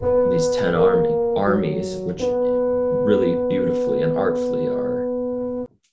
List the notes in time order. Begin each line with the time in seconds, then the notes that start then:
0.01 B3
0.73 A#3
1.45 F#3
2.19 B3